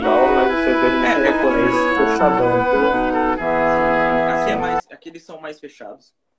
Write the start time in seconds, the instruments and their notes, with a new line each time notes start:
0.00 bassoon D#4, clarinet F#4, oboe B4, flute F#5
0.48 bassoon E4, clarinet E4, flute G#5
1.23 bassoon D#4
1.47 bassoon C#4, oboe C#5
1.69 bassoon B3
1.93 bassoon A3, flute F#5
2.17 bassoon F#3, oboe A4
2.41 bassoon B3, oboe B4
2.68 clarinet C#4
2.89 bassoon B2, clarinet D#4
3.12 oboe A4
3.36 bassoon E3, clarinet B3, oboe G#4, flute E5
4.58 oboe A4, flute F#5